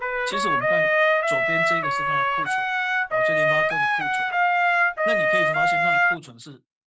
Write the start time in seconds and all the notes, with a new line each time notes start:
0.00 B4
0.31 C#5
0.60 D#5
1.22 E5
1.82 C#5
2.45 F#5
3.10 D#5
3.69 G#5
4.00 F#5
4.32 F5
4.97 D#5
5.53 F5